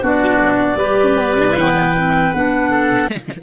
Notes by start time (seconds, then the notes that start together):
0.00 B3 D4 F#4 D5
0.75 G3 G4 B4
1.54 E3 B3 G5
1.96 C4
2.33 B3 D4 F#5
2.70 A4